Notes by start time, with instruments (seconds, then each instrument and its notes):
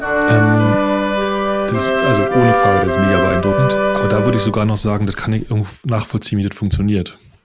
0.00 bassoon D3, clarinet D4, oboe F#4, flute D5
0.58 bassoon G3, oboe B4
1.16 clarinet G4
1.72 bassoon C4, oboe C5, flute E5
2.28 bassoon B3, oboe D5, flute F5
2.86 bassoon C4, oboe C5, flute E5
3.41 bassoon G3, oboe B4, flute D5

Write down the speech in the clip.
ähm, Das ist, also ohne Frage, das ist mega beeindruckend. Aber da würde ich sogar noch sagen, das kann ich irgendwo nachvollziehen, wie das funktioniert.